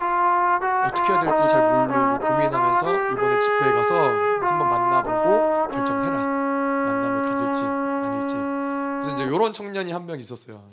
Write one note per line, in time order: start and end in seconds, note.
0.00 0.61 F4
0.61 0.93 F#4
0.93 1.25 F4
1.29 1.89 D#4
1.89 2.20 C#4
2.20 2.52 D#4
2.52 2.84 F4
2.84 3.16 G4
3.17 4.42 G#4
4.42 5.05 F4
5.06 5.69 D#4
5.70 9.30 C#4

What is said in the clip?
어떻게 해야 될지 잘 모르고 고민하면서 이번에 집회에 가서 한번 만나보고 결정을 해라. 만남을 가질지 아닐지. 그래서 이제 이런 청년이 한 명 있었어요.